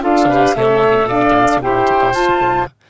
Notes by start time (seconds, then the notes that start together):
0.00 D4 F4 A4 F5
0.28 G4 B4
0.54 A3 A4 C#5 E5
1.07 D4 D5 F5
1.61 E4 G4 C5 G5
2.13 F4 A5